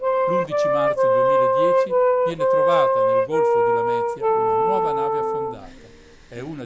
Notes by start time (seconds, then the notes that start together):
0.00 C5
0.49 D5
0.95 C5
1.87 B4
2.38 C5
3.27 A#4
4.18 A4